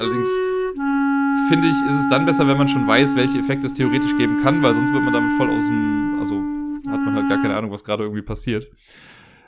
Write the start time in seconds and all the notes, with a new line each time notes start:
0.00 F#4
0.73 C#4
3.77 D4
6.81 C#4